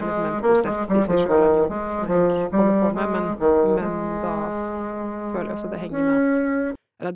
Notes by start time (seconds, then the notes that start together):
0.00 G#3
0.41 A#3
0.65 G#3
0.88 G3
1.07 F3
1.27 D#3
1.69 G#3
2.07 F3
2.51 G3
2.93 G#3
3.39 D#3
3.80 G#3
5.90 C#4